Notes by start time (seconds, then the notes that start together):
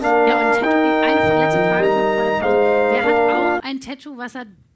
0.00 A#3 D4 A#4 F5
0.60 D#4 G5
1.23 D#3
1.52 F3
1.78 G3 A#5
2.41 G#3 C5 F5
3.01 A#3 D4 A#4
3.33 F4